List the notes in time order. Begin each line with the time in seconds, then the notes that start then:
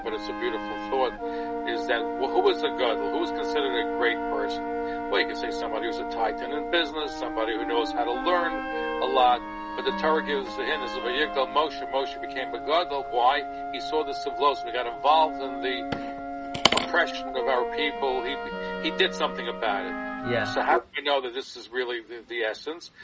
0.00 G#3 D#4 C5 G#5
1.17 A#3 D4 A#4 F5
6.94 D#4 G5
7.52 D4
8.12 C4 C5
8.70 A#3
9.26 G#3 C#5 A#5
9.87 G3
10.40 G#3 C5 G#5
11.00 F5
11.57 C#3 C#4 G#4
15.03 C#4
16.78 C4
17.34 A#3 A#4
17.93 G#3
18.49 F#3 D#5
19.63 G#3 C4 G#4
20.22 F#4